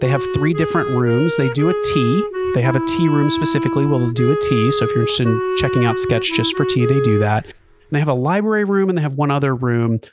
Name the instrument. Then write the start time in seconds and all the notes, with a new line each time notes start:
clarinet
0.00 F#4
0.51 G#4
1.02 A#4
1.56 G#4
2.31 F#4
2.61 E4
4.14 G#4
5.22 F#4
6.27 E4
6.51 F#4
6.77 G#4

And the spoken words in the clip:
They have three different rooms. They do a tea they have a tea room specifically where they'll do a tea. So if you're interested in checking out Sketch just for tea, they do that. And they have a library room and they have one other room.